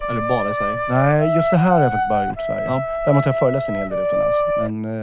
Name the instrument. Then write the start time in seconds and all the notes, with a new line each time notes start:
flute
0.00 D5
1.18 E5
1.54 F#5
2.36 E5
3.90 D5